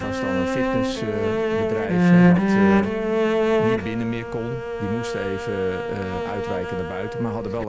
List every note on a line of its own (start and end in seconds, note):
0.00 0.95 C4
0.95 1.88 A3
1.88 2.36 F3
2.37 2.84 G3
2.84 3.79 A3
3.79 7.60 A#3